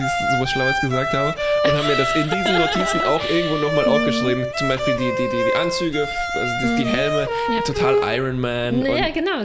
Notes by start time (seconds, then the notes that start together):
0.00 F5
0.44 G5
0.90 E5
1.37 D5
1.81 E5
2.27 F5
2.73 E5
3.19 D5
4.53 E5
4.78 D5
4.98 C5
5.92 F5
6.82 D#5
7.26 A#4
7.73 G#4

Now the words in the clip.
ich sowas Schlaues gesagt habe und habe mir das in diesen Notizen auch irgendwo nochmal Mhm. aufgeschrieben. Zum Beispiel die, die, die, die Anzüge, also die, die Helme, Ja. total Iron Man naja, und genau.